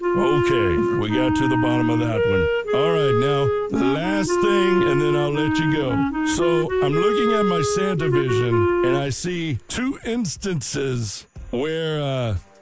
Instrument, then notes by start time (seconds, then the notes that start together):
clarinet
0.00 F4
1.06 D#4
2.11 A#4
2.64 G#4
3.70 C#4
4.00 D#4
4.25 F4
5.30 D#4
5.85 C#4
6.10 D#4
6.37 F4
6.66 F#4
6.89 G#4
7.97 F#4
8.10 F4
8.24 F#4
8.48 F4